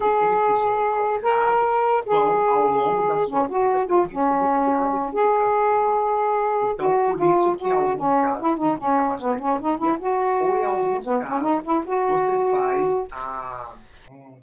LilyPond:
\new Staff \with { instrumentName = "saxophone" } { \time 4/4 \tempo 4 = 147 gis'2. ais'4~ | ais'4 gis'2. | cis'8 fis'4 f'8 cis'2~ | cis'8 gis'2.~ gis'8~ |
gis'8 fis'4 f'4 fis'4 cis'8~ | cis'8 e'8 dis'8 cis'4 b8 cis'8 dis'8 | e'8 fis'2~ fis'8 b8 cis'8 | dis'8 e'8 fis'2. | }